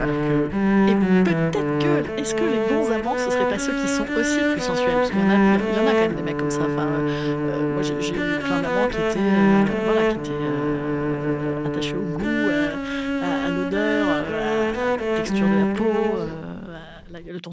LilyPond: \new Staff \with { instrumentName = "cello" } { \time 4/4 \tempo 4 = 118 d4 g4 fis8 e8 d4 | a2 b4 cis'4 | d'4 b4 g4 a4 | d1 |
d'8 cis'8 b8 a8 g4 a4 | d1 | d'4 cis'2 d'4 | a4 b8 a8 g4 a4 | }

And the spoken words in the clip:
Alors que peut-être que est-ce que les bons amants ce seraient pas ceux qui sont aussi plus sensuels? Parce qu'il y en a il y en a quand même des mecs comme ça. Enfin euh, euh, moi j'ai eu plein d'amants qui étaient euh, voilà qui étaient attachés au goût à, l'odeur à la texture de la peau à la, le ton